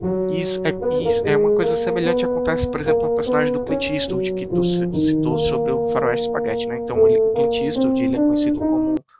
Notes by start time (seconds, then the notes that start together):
0.01 F#3
0.81 B3
1.04 A#3
1.24 G#3
1.61 A#3
2.02 B3
2.85 A#3
3.25 B3
3.68 C#4
4.08 F#3
4.51 F3
4.93 D#3
5.30 A#3
6.94 A3
7.34 A#3
7.75 C4
8.15 D4
8.60 D#4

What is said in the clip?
Isso é, isso é uma coisa semelhante acontece, por exemplo, no personagem do Clint Eastwood que tu citou sobre o Faroeste Spaghetti, né? Então ele, o Clint Eastwood ele é conhecido como